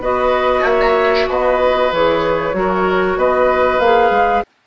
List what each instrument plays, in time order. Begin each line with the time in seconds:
0.00 bassoon B3, clarinet F#4, oboe B4, flute D#5
0.61 bassoon A#3, oboe C#5, flute E5
1.29 bassoon B3, oboe B4, flute D#5
1.92 bassoon E3, clarinet G#4, flute C#5
2.53 bassoon F#3, clarinet F#4, oboe A#4
3.16 bassoon B3, oboe B4, flute D#5
3.79 bassoon A#3, clarinet G#4, flute F5
4.10 bassoon G#3